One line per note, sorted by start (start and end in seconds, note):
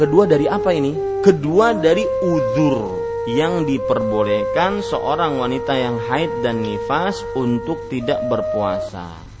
0.00 0.92 G#4
0.92 1.39 G4
1.43 1.89 D#4
1.89 2.81 C5
2.81 3.75 A#4
3.75 4.68 C5
4.68 7.96 A#4
7.99 8.89 D#5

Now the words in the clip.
kedua dari apa ini? Kedua dari uzur yang diperbolehkan seorang wanita yang haid dan nifas untuk tidak berpuasa